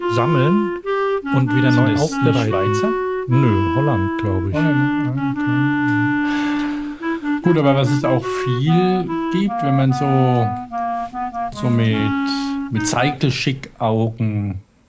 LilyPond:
\new Staff \with { instrumentName = "clarinet" } { \time 4/4 \tempo 4 = 146 f'2 g'4 cis'8 d'8~ | d'4 cis'4 fis'2 | e'2. d'4~ | d'8 cis'8 d'2.~ |
d'4 e'8 d'8 e'8 cis'8 d'8 e'8 | fis'4 b4 e'4 ais4 | b2 ais4 b8 ais8 | gis4 cis'2 dis'8 b8 | }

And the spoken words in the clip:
sammeln und wieder Sind neu das nicht aufbereiten. Schweizer? Nö, Holland, glaube ich. Holländer? Ah, okay. Mhm. Gut, aber was es auch viel gibt, wenn man so, so mit, mit Cycle-Schick-Augen